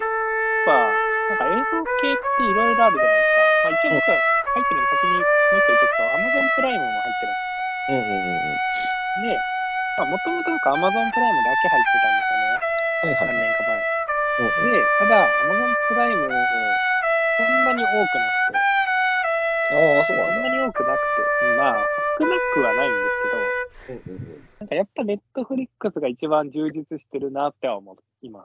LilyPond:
\new Staff \with { instrumentName = "trumpet" } { \time 4/4 \tempo 4 = 81 a'2~ a'8 b'8 cis''4 | dis''4 e''4 cis''4 d''4 | e''4 fis''2.~ | fis''2~ fis''8 g''8 a''4 |
g''8 fis''8 e''2 d''4~ | d''2 fis''4 e''4 | fis''4 g''8 fis''8 e''2 | d''2 b'2 | }